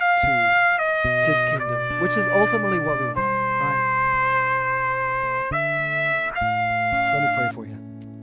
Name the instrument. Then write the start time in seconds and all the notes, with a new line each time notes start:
trumpet
0.00 F5
0.78 D#5
1.59 D5
3.15 C5
5.52 E5
6.35 F5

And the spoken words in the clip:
to His kingdom, which is ultimately what we want, right? So let me pray for you.